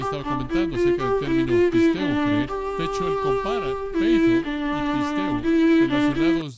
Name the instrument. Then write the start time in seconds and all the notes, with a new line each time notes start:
viola
0.00 G4
0.24 D4
0.49 E4
0.74 F4
0.99 G4
1.26 E4
1.48 F4
1.72 E4
1.98 D4
2.47 G4
3.94 E4
4.44 D4
5.43 E4
5.89 D4
6.15 E4